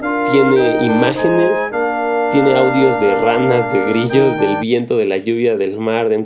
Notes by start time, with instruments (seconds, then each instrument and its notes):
0.00 tuba D4, trombone F4, horn A#4, trumpet F5
0.56 trombone D#4, tuba D#4, trumpet G5
0.85 trombone D4
1.12 trombone D#4, horn C5, trumpet G#5
1.19 tuba G#3
1.70 tuba A#3, trombone D4, horn A#4, trumpet F5
4.09 tuba D#3, trombone D#4, trumpet G5
4.36 trombone D4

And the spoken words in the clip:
Tiene imágenes, tiene audios de ranas, de grillos, del viento, de la lluvia, del mar, de un